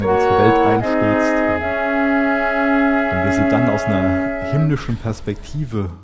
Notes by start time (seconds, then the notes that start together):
0.00 A#3 F#4 C#5 F#5
0.42 E4
0.79 C4 D#4 G#4 D#5
1.58 C#4 E5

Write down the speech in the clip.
wenn unsere Welt einstürzt, wenn wenn wir sie dann aus einer himmlischen Perspektive